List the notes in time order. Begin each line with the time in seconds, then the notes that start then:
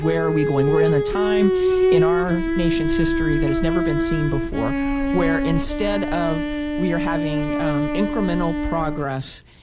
0.00 G#4
1.12 F#4
2.27 E4
4.52 C#4
5.68 D4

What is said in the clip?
Where are we going? We're in a time in our nation's history that has never been seen before, where instead of we are having um, incremental progress